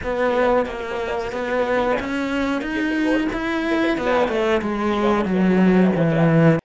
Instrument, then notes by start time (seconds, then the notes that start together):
cello
0.03 B3
0.66 A#3
1.32 B3
1.99 C#4
2.61 D#4
3.32 E4
3.97 B3
4.28 A3
4.61 G#3
5.25 F#3
5.96 E3